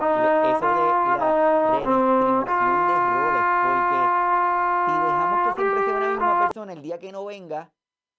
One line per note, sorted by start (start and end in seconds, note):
0.00 0.61 D#4
0.61 1.19 F4
1.19 1.81 D#4
1.84 2.46 C4
2.46 5.56 F4
5.56 6.18 G4
6.19 6.50 F4